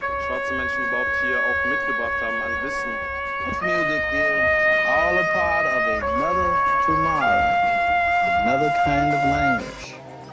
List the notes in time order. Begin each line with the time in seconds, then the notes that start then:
0.01 C#5
3.61 D#5
6.01 C#5
7.20 F5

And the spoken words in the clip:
schwarze Menschen überhaupt hier auch mitgebracht haben an Wissen. This music is all a part of another tomorrow, another kind of language.